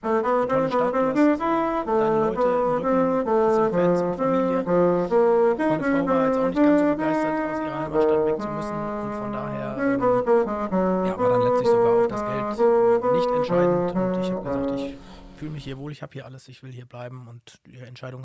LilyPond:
\new Staff \with { instrumentName = "bassoon" } { \time 4/4 \tempo 4 = 129 a8 b8 c'8 b8 c'8 d'8 e'4 | a4 b4 c'4 a4 | f4 c'4 f4 ais4 | dis'8 cis'8 c'4 d'4 dis'4~ |
dis'4 dis4 gis2~ | gis4 cis'8 b8 ais8 gis8 fis4 | b4 ais4 gis4 ais4 | b4 f4 fis4 cis4 | }